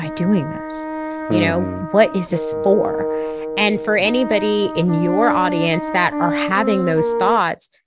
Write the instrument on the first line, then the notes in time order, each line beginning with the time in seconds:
bassoon
0.00 D#4
2.29 D#3
4.03 D#4
4.86 D4
5.69 D#4
6.10 D4
6.53 C4
6.94 A#3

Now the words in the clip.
I doing this? You know, mm-hmm. what is this for? And for anybody in your audience that are having those thoughts,